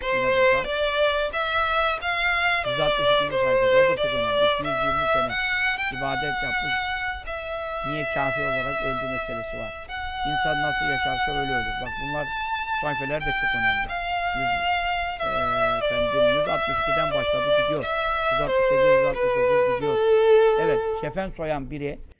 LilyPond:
\new Staff \with { instrumentName = "violin" } { \time 4/4 \tempo 4 = 91 c''4 d''4 e''4 f''4 | d''4 c''4 d''4 e''4 | fis''8. g''16 fis''2 e''4~ | e''2. fis''4~ |
fis''2 a''2 | g''4 f''2 e''4 | d''4 e''4 d''4 e''4 | c''4 b'4 a'2 | }